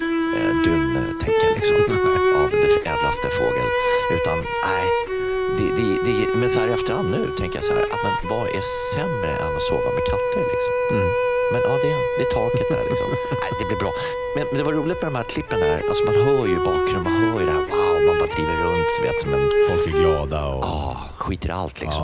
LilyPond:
\new Staff \with { instrumentName = "violin" } { \time 4/4 \tempo 4 = 95 e'2 a'8 gis'8 fis'4 | gis'8 ais'8 b'2 ais'4 | fis'1 | gis'8 ais'8 b'2.~ |
b'1~ | b'1~ | b'8 a'8 gis'4 fis'4 e'8 fis'8 | gis'4 ais'4. gis'4 g'8 | }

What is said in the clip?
eh, duntecken liksom, av det ädlaste fågel. Utan, nej. Det, det, det, men så här i efterhand nu tänker jag så här, att men vad är sämre än att sova med katter? Liksom? Mm. Men ja, det, det är taket där. Liksom. Nej, det blir bra. Men, men det var roligt med de här klippen där. Alltså, man hör ju bakgrunden, man hör ju det här. Wow, man bara driver runt vet, som en... Folk är glada och Ah, skiter i allt liksom.